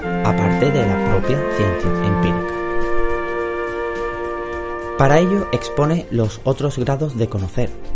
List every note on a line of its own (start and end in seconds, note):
0.00 0.63 F3
0.00 1.22 C4
0.00 0.59 A4
0.00 1.21 F5
0.59 1.22 G3
0.59 1.20 A#4
1.21 1.82 A3
1.21 6.02 F4
1.21 1.81 C5
1.21 1.81 D#5
1.81 2.41 F3
1.81 2.41 A4
1.81 6.01 D5
2.41 6.01 A#3
2.41 6.01 A#4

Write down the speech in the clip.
aparte de la propia ciencia empírica. Para ello expone los otros grados de conocer,